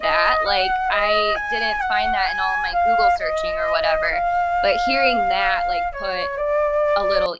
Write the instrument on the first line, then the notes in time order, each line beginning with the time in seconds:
flute
0.00 D#5
0.45 F#5
0.91 D#5
1.35 G#5
1.80 F#5
2.26 G#5
2.72 F5
3.18 D#5
4.11 F5
5.93 C#5
6.37 D5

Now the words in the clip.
that, like I didn't find that in all my Google searching or whatever, but hearing that like put a little